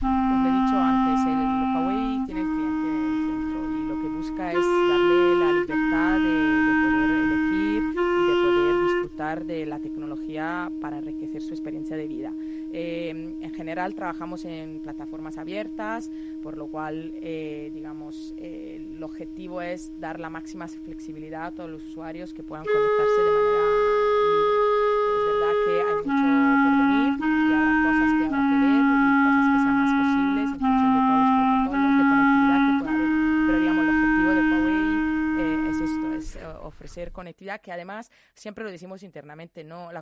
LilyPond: \new Staff \with { instrumentName = "clarinet" } { \time 4/4 \tempo 4 = 53 c'2 dis'2 | f'4 dis'2 f'4 | dis'1~ | dis'1~ |
dis'1 | gis'2. cis'4 | dis'4 cis'2 c'4 | cis'4 dis'2. | }